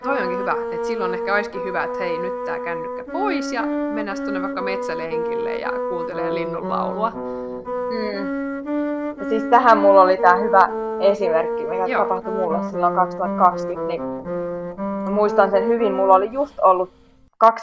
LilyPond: \new Staff \with { instrumentName = "bassoon" } { \time 4/4 \tempo 4 = 118 b4 ais2 b4~ | b2 cis'4 d'4 | cis'4 b4 ais4 b4 | e4 fis4 b,4 b4 |
cis'4 d'4 cis'4 d'4 | ais4 a4 ais2 | a8 g8 f4 g8 f8 e8 c8 | f4 g4 a8 ais8 c'4 | }